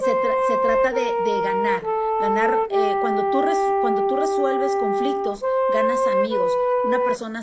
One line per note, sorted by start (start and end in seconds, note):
0.00 0.90 C5
0.90 1.80 A#4
1.81 2.67 A4
2.67 5.36 G4
5.41 6.28 C5
6.28 7.17 B4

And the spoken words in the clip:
se, trata de, de ganar ganar, eh, cuando, tú cuando tú resuelves conflictos, ganas amigos. Una persona